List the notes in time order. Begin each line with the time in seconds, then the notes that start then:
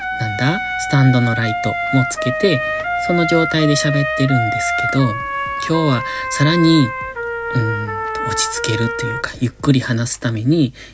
0.00 F#5
1.42 F5
2.16 D#5
2.83 F5
3.58 D#5
4.28 F5
4.98 C#5
5.72 C5
7.15 A#4
7.86 A4
8.54 A#4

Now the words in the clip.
なんだ、スタンドのライトもつけて、その状態で喋ってるんですけど、今日はさらに、うん、落ち着けるというか、ゆっくり話すために、